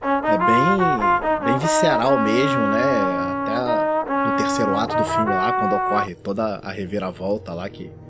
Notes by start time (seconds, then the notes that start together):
0.02 C#4
0.23 D#4
0.40 F4
0.79 F#4
1.00 F4
1.22 D#4
1.41 C#4
1.62 D#4
2.06 C#4
3.65 D#4
4.06 C#4
4.89 D#4
5.07 E4
5.26 F#4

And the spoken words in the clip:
É bem. bem visceral mesmo, né? Até no terceiro ato do filme lá, quando ocorre toda a reviravolta lá que,